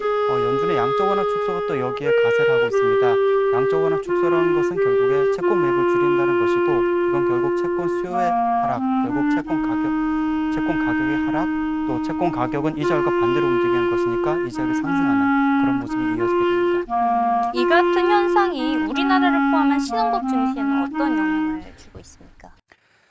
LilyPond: \new Staff \with { instrumentName = "clarinet" } { \time 4/4 \tempo 4 = 89 gis'2. ais'4 | g'2 f'4 g'4 | f'1 | ais4 c'8 d'8 dis'2~ |
dis'2. f'4~ | f'4. dis'8 cis'4. dis'8 | f'4 ais4 f'4. dis'8 | cis'4. ais8 c'8 cis'8 dis'4 | }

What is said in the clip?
어, 연준의 양적 완화 축소가 또 여기에 가세를 하고 있습니다. 양적 완화 축소라는 것은 결국에 채권 매입을 줄인다는 것이고 이건 결국 채권 수요의 하락, 결국 채권 가격 채권 가격의 하락, 또 채권 가격은 이자율과 반대로 움직이는 것이니까 이자율이 상승하는 그런 모습이 이어지게 됩니다. 음, 이 같은 현상이 우리나라를 포함한 신흥국 증시에는 어떤 영향을 주고 있습니까?